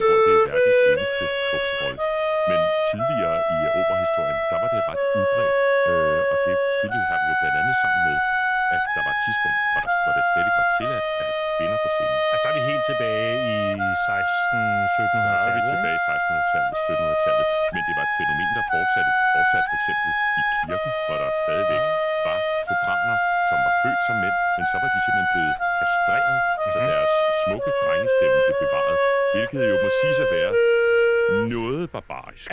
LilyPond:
\new Staff \with { instrumentName = "clarinet" } { \time 4/4 \tempo 4 = 61 a'8 b'8 cis''4 dis''4 e''4~ | e''4 cis''2 fis''4~ | fis''4 gis''4 f''4 dis''4~ | dis''2 f''2~ |
f''4 dis''4 gis''4 fis''4 | gis''4 dis''2 f''4~ | f''4 fis''4 f''4 dis''4 | cis''8 c''8 cis''4 c''4 ais'4 | }